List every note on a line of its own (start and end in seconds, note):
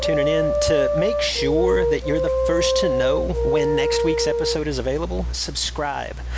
0.00 1.32 D5
1.35 2.00 A#4
2.02 3.33 C5
3.33 4.65 A#4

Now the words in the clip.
tuning in. To make sure that you're the first to know when next week's episode is available, subscribe.